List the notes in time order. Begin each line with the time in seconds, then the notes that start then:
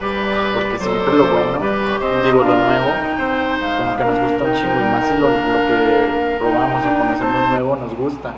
0.00 G3 G4 B4 D5
0.78 F#3 A4 C5
0.93 D#5
0.99 D5
1.21 F3
1.59 G3 G4 B4
2.00 C4 C5 D#5
2.35 D4 A#4 F5
2.43 F4
2.80 D#4 G5
3.18 C4 C5
3.60 G#3 F5
3.99 A#3 D4 A#4
4.40 D#3 D#4 G5
4.62 F3
4.78 G3
4.97 D#3
5.19 A#3 D4 F5
6.39 D#4 G5
6.81 D4
7.19 C4 C5 A5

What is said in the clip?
Porque siempre lo bueno, digo lo nuevo, como que nos gusta un chingo y más si lo, lo que probamos o conocemos nuevo nos gusta.